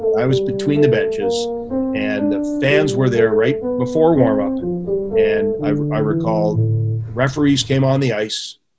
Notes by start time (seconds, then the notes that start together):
0.00 A3
0.27 G3
0.74 A3
1.20 A#3
1.69 C4
2.18 D4
2.69 G3
3.14 A3
3.62 B3
4.15 C4
4.61 F3
4.86 G3
5.10 A3
5.58 D3
6.07 E3
6.53 A2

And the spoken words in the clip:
And I was between the benches, and the fans were there right before warm up. And I, I recall referees came on the ice